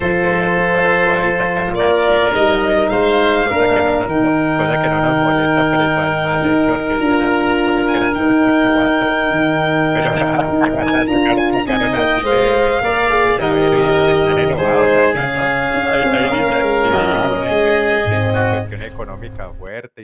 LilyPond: <<
  \new Staff \with { instrumentName = "violin" } { \time 4/4 \tempo 4 = 103 c''2. d''4 | dis''4 f''2 g''4~ | g''1 | ais''4. gis''8 g''2~ |
g''2~ g''8 gis''8 ais''8 gis''16 ais''16 | gis''8 g''8 f''2 dis''4~ | dis''4 c''4 f''2~ | f''4 dis''2. | }
  \new Staff \with { instrumentName = "oboe" } { \time 4/4 a'2. ais'4~ | ais'4 c''4 ais'2~ | ais'1~ | ais'1~ |
ais'1 | dis''2 d''4 ais'4~ | ais'4 gis'2. | ais'2 gis'4. fis'8 | }
  \new Staff \with { instrumentName = "horn" } { \time 4/4 f'1 | dis'2 d'4 dis'4~ | dis'1 | f'2 dis'2~ |
dis'2. f'4 | dis'4 c''4 ais'8 gis'8 g'4~ | g'4 dis'4 cis'2~ | cis'2. c'4 | }
  \new Staff \with { instrumentName = "tuba" } { \time 4/4 f2. ais4 | g4 gis4 ais4 dis4~ | dis2. dis'4 | d'2 dis'2 |
dis2 dis'4 d'4 | c'8 ais8 gis4 ais4 dis4~ | dis4 gis4 cis4 cis'8 c'8 | ais8 gis8 fis4 gis4 gis,4 | }
>>